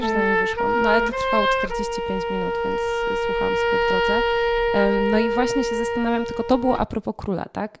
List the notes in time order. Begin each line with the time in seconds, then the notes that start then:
0.00 A4
0.56 A#4
1.11 C5
1.69 A#4